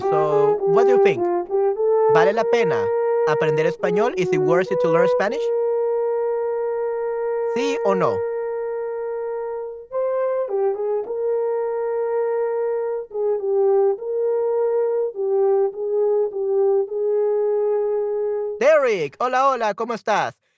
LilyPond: \new Staff \with { instrumentName = "horn" } { \time 4/4 \tempo 4 = 103 g'8 gis'8 g'4 f'8 g'8 a'4 | ais'2~ ais'8 gis'8 fis'4 | b'4 ais'2.~ | ais'1~ |
ais'4 c''4 g'8 gis'8 ais'4~ | ais'2~ ais'8 gis'8 g'4 | ais'2 g'4 gis'4 | g'4 gis'2. | }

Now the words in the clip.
So, what do you think? ¿Vale la pena aprender español? Is it worth it to learn Spanish? ¿Sí o no? Derek, hola, hola, ¿cómo estás?